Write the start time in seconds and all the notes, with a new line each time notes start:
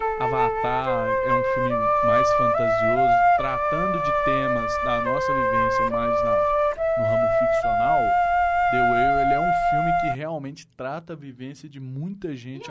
0.00 A4
0.85 C5
1.69 D5
2.54 E5
2.96 F5
3.38 D5
5.05 C5
5.90 D5
6.76 E5
7.61 F5